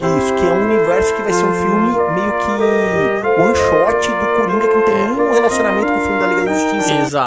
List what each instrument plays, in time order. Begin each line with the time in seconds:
0.00 tuba C4, trombone E4, horn G4, trumpet C5
0.64 tuba A3, horn A4
1.26 tuba F3, trombone F4
1.92 tuba A#3, horn A#4, trumpet D5
2.56 tuba A3, trombone G4, trumpet D#5
2.92 tuba G3
3.22 tuba A3, trombone F4, horn C5, trumpet F5
3.56 trumpet D#5
3.85 tuba A#3, horn A#4, trumpet D5
4.48 tuba A3, horn A4, trumpet C5
5.14 tuba A#3, horn A#4, trumpet D5
5.49 tuba C4, trumpet D#5
5.80 tuba D4, trumpet F5
6.45 trombone D#4, tuba D#4, trumpet G5
6.77 trombone D4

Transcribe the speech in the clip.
Isso, que é um universo que vai ser um filme meio que one shot do Coringa, que não tem nenhum relacionamento com o filme da Liga da Justiça. É. Exato.